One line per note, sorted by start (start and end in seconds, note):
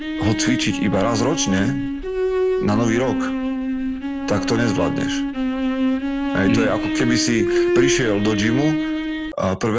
0.00 0.67 D#4
0.67 2.01 C#4
2.03 2.68 F#4
2.68 4.00 C4
4.00 5.33 C#4
5.33 6.00 C4
6.00 6.67 C#4
6.68 7.34 D#4
7.35 8.00 F4
8.00 9.32 D#4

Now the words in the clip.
ho cvičiť iba raz ročne, na nový rok, tak to nezvládneš. Hej, to je mhm. ako keby si prišiel do gymu 1.